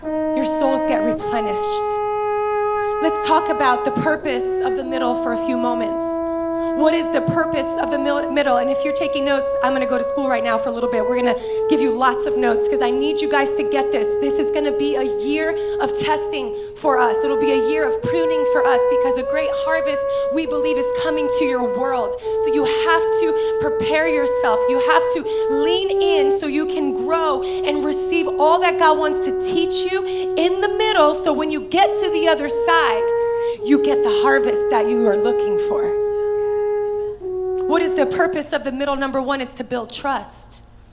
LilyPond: \new Staff \with { instrumentName = "horn" } { \time 4/4 \tempo 4 = 50 dis'4 gis'2~ gis'8 fis'8 | e'2. cis''4~ | cis''4 b'8 a'8 gis'2~ | gis'2 a'4 b'4 |
cis''4 b'4. a'4. | b'4 a'8 g'8 fis'2~ | fis'2~ fis'8 gis'8 ais'4 | gis'2. fis'4 | }